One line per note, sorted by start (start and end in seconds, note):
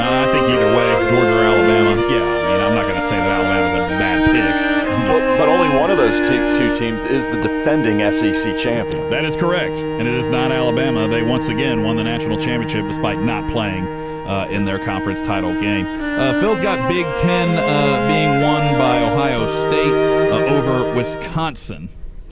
0.00 0.48 C4
0.00 0.98 G4
0.00 1.94 C5
0.00 0.98 D#5
0.53 1.01 A#3
0.98 1.97 A3
0.98 2.42 F4
0.98 1.95 F5
1.95 3.88 A#3
1.95 4.83 A#4
1.95 2.92 D5
2.42 2.91 D#4
2.94 3.87 D4
2.94 3.88 F5
3.87 5.80 D#4
3.87 4.36 D#4
3.87 4.85 G5
4.38 4.86 D4
4.83 5.84 C4
4.83 5.80 C5
4.83 6.77 G#5
5.83 6.78 D4
5.83 6.79 F4
5.83 16.45 A#4
6.77 8.71 D#4
6.77 18.40 D#4
6.77 17.42 G5
8.74 14.54 D#3
14.55 15.99 D#4
15.99 16.48 D4
16.45 16.96 C4
16.45 18.39 C5
16.97 17.44 A#3
17.44 18.41 G#3
17.44 19.37 F5
18.41 19.37 A#3
18.41 19.37 D4
18.41 21.31 A#4
19.37 21.31 D#3
19.37 21.31 G4
19.37 21.30 D#5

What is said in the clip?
I think either way, Georgia or Alabama. Yeah, I mean, I'm not going to say that Alabama's a bad pick. Just, well, but only one of those two, two teams is the defending SEC champion. That is correct, and it is not Alabama. They once again won the national championship despite not playing uh, in their conference title game. Uh, Phil's got Big Ten uh, being won by Ohio State uh, over Wisconsin.